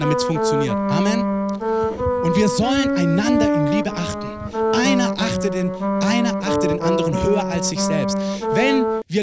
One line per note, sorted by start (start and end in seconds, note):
0.00 0.32 B3
0.33 0.65 A3
0.65 1.59 G3
1.59 1.91 A3
1.96 2.60 B3
2.60 3.22 C#4
3.22 3.86 D4
3.86 4.50 G#3
4.52 4.82 A3
4.82 5.15 G3
5.18 5.79 F#3
5.79 6.43 G3
6.44 6.76 D3
6.79 7.10 E3
7.10 7.74 F#3
7.74 8.39 G3
8.40 9.02 A3